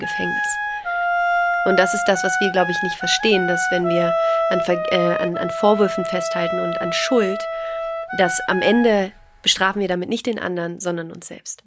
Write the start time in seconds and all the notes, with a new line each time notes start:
0.00 G#5
0.84 F5
2.11 F#5
2.53 G#5
2.99 F#5
3.19 G#5
3.31 F#5
3.82 E5
4.66 D#5
5.32 E5
8.07 F#5
8.48 G#5